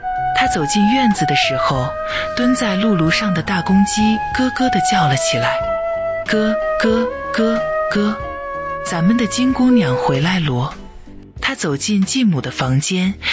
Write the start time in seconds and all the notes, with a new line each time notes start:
0.00 F#5
0.58 G#5
1.15 F#5
1.42 E5
1.72 D#5
3.45 G#5
4.57 F#5
5.12 E5
6.27 D#5
6.83 B4
7.09 C#5
7.37 D#5
7.94 C#5
9.67 B4